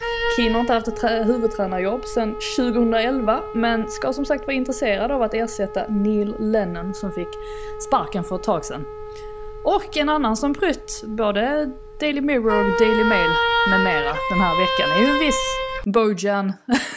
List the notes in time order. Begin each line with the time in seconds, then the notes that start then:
0.00 A#4
0.82 G#4
12.48 A#4
14.13 C5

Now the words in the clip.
Keane har inte haft ett huvudtränarjobb sedan 2011 men ska som sagt vara intresserad av att ersätta Neil Lennon som fick sparken för ett tag sedan. Och en annan som prytt både Daily Mirror och Daily Mail med mera den här veckan är ju en viss Bojan